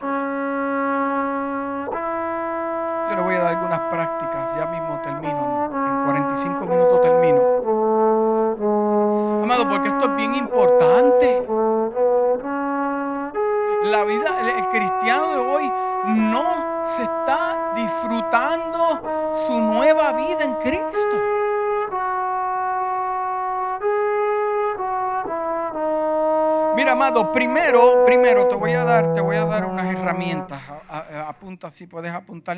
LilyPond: \new Staff \with { instrumentName = "trombone" } { \time 4/4 \tempo 4 = 63 cis'2 e'2~ | e'4. d'8 cis'4 b4 | a4 gis4 cis'4 b4 | a8 b8 cis'4 gis'4 fis'4~ |
fis'4 e'2. | dis'2 gis'4 fis'4~ | fis'4 gis'4 fis'8 e'8 dis'4~ | dis'4 b4 e4 fis4 | }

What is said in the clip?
Yo le voy a dar algunas prácticas, ya mismo termino, en, 45 minutos termino. Amado, porque esto es bien importante. La vida, el cristiano de hoy no se está disfrutando su nueva vida en Cristo. Mira, amado, primero, primero te voy a dar, te voy a dar unas herramientas. apunta si puedes apuntar.